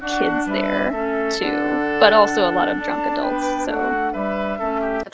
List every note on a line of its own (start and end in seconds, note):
0.00 0.92 D4
0.00 0.46 D4
0.00 0.46 F#4
0.00 0.47 F#5
0.46 0.91 G3
0.46 0.92 B4
0.46 1.40 E5
0.91 1.36 A3
0.91 1.38 C#4
0.91 3.21 A4
1.38 2.77 D3
1.38 4.59 D4
1.38 2.77 F#5
2.77 3.21 D4
2.77 3.21 A5
3.21 3.67 B3
3.21 3.66 B4
3.21 3.67 G5
3.67 4.13 A3
3.67 4.13 F#4
3.67 4.13 F#5
4.13 4.60 G3
4.13 4.58 B4
4.13 5.03 E5
4.58 5.03 A3
4.58 5.03 C#4
4.58 4.80 A4
4.80 5.03 G4